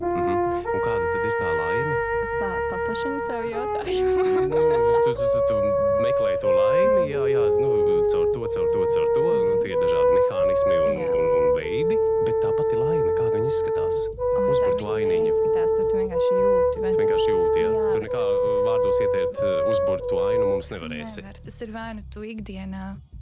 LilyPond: \new Staff \with { instrumentName = "horn" } { \time 4/4 \tempo 4 = 93 f'4 ais'2.~ | ais'4. gis'8 fis'4 ais'4 | cis''2 c''4 gis'4~ | gis'4 ais'2 b'4 |
cis''4 b'4 a'2~ | a'2 b'4 a'4~ | a'4 b'4 a'2 | b'2 cis''4 b'4 | }